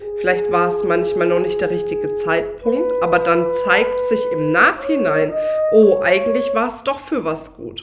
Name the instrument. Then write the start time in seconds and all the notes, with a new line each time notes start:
horn
0.00 G#4
2.61 B4
4.76 C#5
5.29 D#5
5.82 C#5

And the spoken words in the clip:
Vielleicht war es manchmal noch nicht der richtige Zeitpunkt, aber dann zeigt sich im Nachhinein, oh, eigentlich war es doch für was gut.